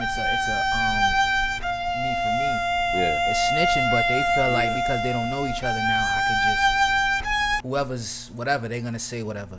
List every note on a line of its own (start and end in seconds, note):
0.00 1.60 G5
1.62 5.61 F5
5.61 7.21 G5
7.24 7.60 G#5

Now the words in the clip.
It's a it's a um, me for me. yeah. It's snitching, but they feel like because they don't know each other now, I could just whoever's whatever they're gonna say whatever.